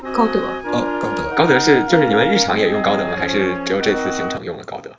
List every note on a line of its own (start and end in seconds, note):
0.00 0.62 C4
0.00 0.63 F#4
0.00 0.63 D#5
0.00 1.28 G#5
0.63 1.24 D4
0.63 1.26 F4
0.63 2.50 A#4
1.24 1.87 D#4
1.24 1.86 D#4
1.24 1.87 F#5
1.86 2.47 A#3
1.86 2.49 C#4
1.86 2.50 F5
2.47 2.78 G#3
2.47 3.13 C4
2.47 3.75 G#4
2.47 3.13 D#5
2.83 3.14 F#3
3.13 3.76 F3
3.13 3.76 C#4
3.13 3.75 C#5
3.76 4.38 D#3
3.76 4.38 C4
3.76 4.38 F#4
3.76 4.38 D#5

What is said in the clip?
高德哦，高德。高德是就是你们日常也用高德吗？还是只有这次行程用了高德？